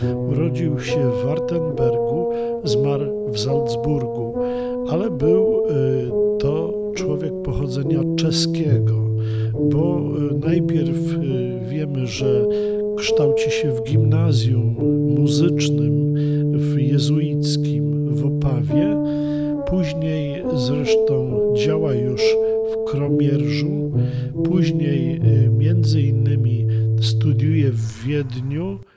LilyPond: \new Staff \with { instrumentName = "tuba" } { \time 4/4 \tempo 4 = 69 b,4 b4 ais4 gis4 | ais4 b4 a4 gis4 | fis4 e4 a,4 d4 | e4 fis4 gis4 a4 |
a,4 d2.~ | d4. d'4 cis'4 b8 | a8 gis4 a4 d4 b,8 | e4 a,2. | }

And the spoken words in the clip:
Urodził się w Wartenbergu, zmarł w Salzburgu, ale był y, to człowiek pochodzenia czeskiego, bo y, najpierw y, wiemy, że kształci się w gimnazjum muzycznym w jezuickim w Opawie, później zresztą działa już w Kromierzu, Później y, między innymi studiuje w Wiedniu,